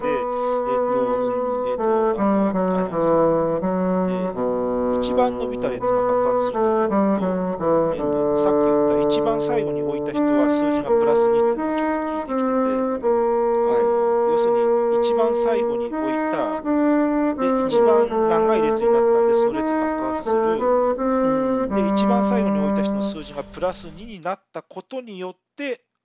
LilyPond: \new Staff \with { instrumentName = "bassoon" } { \time 4/4 \tempo 4 = 83 b2~ b8 a8 g8 fis8 | e4 fis4 b,2 | b4 a8 g8 fis8 e8 d4~ | d2 d'4 ais4 |
dis'4 c'4 ais2~ | ais2 dis'4 d'4 | c'8 ais8 a4 ais4 dis'4 | a8 b8 c'4 g2 | }